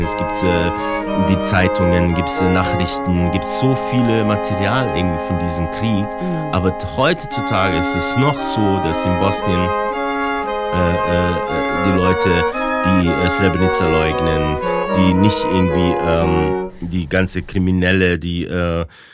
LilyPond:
<<
  \new Staff \with { instrumentName = "violin" } { \time 4/4 \tempo 4 = 115 c''4. cis''8 dis''4 c''4 | f''2 dis''2~ | dis''1~ | dis''2 f''2 |
dis''2. f''4 | dis''2 f''4 fis''4 | gis''4 f''4 fis''8 f''8 dis''4 | cis''4 b'2 ais'4 | }
  \new Staff \with { instrumentName = "flute" } { \time 4/4 gis'2 ais'4 gis'4~ | gis'1~ | gis'1~ | gis'1 |
g'4 gis'4 c''4 cis''4 | c''2 cis''2 | dis''4 cis''2~ cis''8 b'8~ | b'8 ais'4. gis'4 fis'4 | }
  \new Staff \with { instrumentName = "saxophone" } { \time 4/4 dis'1 | cis'2 c'2~ | c'1~ | c'2 cis'2 |
dis'2 gis'2~ | gis'2. ais'4 | dis'4 gis'4 fis'2 | gis'8 dis'4. f'4 cis'4 | }
  \new Staff \with { instrumentName = "bassoon" } { \time 4/4 gis,4 gis4 g4 gis4 | cis8 dis8 f8 cis8 gis2~ | gis1~ | gis2 cis'2~ |
cis'4 c'4 gis4 cis'4 | gis2 cis'8 c'8 ais4 | c'4 cis'4 ais4 b4 | f8 g8 gis4 cis4 fis4 | }
>>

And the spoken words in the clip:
äh, es gibt äh, die Zeitungen, gibt es Nachrichten, gibt so viele Material irgendwie von diesem Krieg. Mhm. Aber heutzutage ist es noch so, dass in Bosnien äh, äh, die Leute, die äh, Srebrenica leugnen, die nicht irgendwie ähm, die ganze Kriminelle, die äh,